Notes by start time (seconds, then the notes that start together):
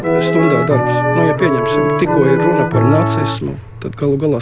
0.00 E3 B3 G#4 E5
0.35 C#4
0.68 B2 D4 F#4 D5
1.01 G#4
1.35 C#3 E4 A4 C#5
1.69 D3
2.04 E3 D4 G#4 B4
2.21 C#4
2.36 D4
2.69 A2 C#4 E4 A4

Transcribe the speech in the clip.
ir stundā darbs. Nu, ja pieņemsim, tikko ir runa par nacismu tad galu galā